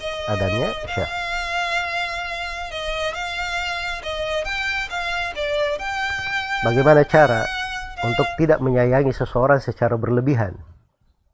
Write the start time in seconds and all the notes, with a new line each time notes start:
0.00 D#5
0.86 F5
2.71 D#5
3.14 F5
4.03 D#5
4.44 G5
4.89 F5
5.35 D5
5.78 G5
7.09 F#5
7.96 F5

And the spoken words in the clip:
Adannya syah. Bagaimana cara untuk tidak menyayangi seseorang secara berlebihan?